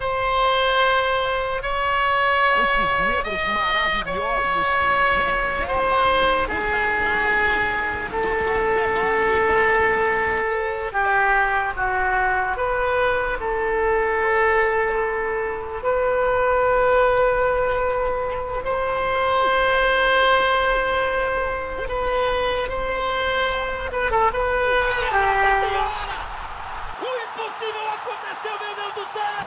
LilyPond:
\new Staff \with { instrumentName = "oboe" } { \time 4/4 \tempo 4 = 74 c''2 cis''2 | dis''4 cis''2 c''4 | gis'2 a'2~ | a'4. g'4 fis'4 b'8~ |
b'8 a'2. b'8~ | b'2. c''4~ | c''2. b'4 | c''4. b'16 a'16 b'4 g'4 | }